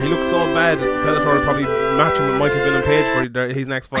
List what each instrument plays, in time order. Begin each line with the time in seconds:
0.00 tuba C4, cello E4, violin G4, oboe C5
0.78 tuba B3, cello D4, oboe D5
1.61 tuba A3, cello G4, violin B4, oboe E5
2.03 tuba G3
2.41 tuba A3, cello F4, violin C5, oboe F5
2.84 cello E4, oboe A5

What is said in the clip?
He looks so bad. Bellator will probably match him with Michael Venom Page for his next fight.